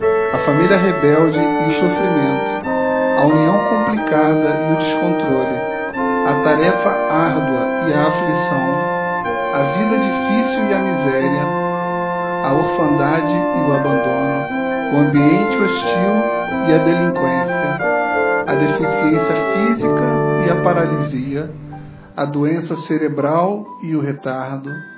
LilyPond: <<
  \new Staff \with { instrumentName = "trumpet" } { \time 4/4 \tempo 4 = 91 e''2 fis''4 g''4 | a''4 ais''4 g''2~ | g''4 a''4 g''2 | a''2 g''2~ |
g''4 a''2.~ | a''4 g''2 f''4 | g''2 a''8 g''8 f''4 | g''8 f''8 e''4 d''2 | }
  \new Staff \with { instrumentName = "horn" } { \time 4/4 cis''2 a'4 ais'4 | c''4 d''4 ais'2~ | ais'4 a'4 d''4 c''4~ | c''2 cis''4 c''4~ |
c''1 | d''2 c''8 ais'8 a'4 | d''4 c''2 d''8 c''8 | ais'4 e'8 g'8 fis'2 | }
  \new Staff \with { instrumentName = "trombone" } { \time 4/4 a'2 d'2 | dis'4 f'4 dis'2~ | dis'4 f'2 e'4 | f'1 |
e'4 f'2.~ | f'2 e'4 f'4~ | f'4 e'4 f'8 e'8 d'4 | e'8 d'8 cis'4 a2 | }
  \new Staff \with { instrumentName = "tuba" } { \time 4/4 a8 b8 cis'8 a8 d'4 g4 | c'4 ais4 dis'2 | cis'4 c'4 ais4 c'4 | f2 ais4 c'4~ |
c'4 f2 f'8 e'8 | d'8 c'8 ais4 c'4 d'8 c'8 | ais4 c'4 f4 ais8 a8 | g4 a4 d2 | }
>>